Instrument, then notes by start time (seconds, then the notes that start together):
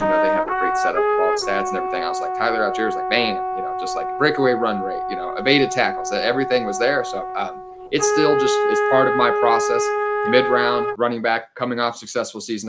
trombone
0.00 D#4
0.48 F#4
0.94 G#4
1.40 F#4
7.98 G#4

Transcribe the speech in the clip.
You know, they have a great setup of all the stats and everything. I was like, Tyler Allgeier is like, bam. You know, just like breakaway run rate. You know, evaded tackles. Everything was there. So um, it's still just it's part of my process. Yep. Mid round running back coming off successful season.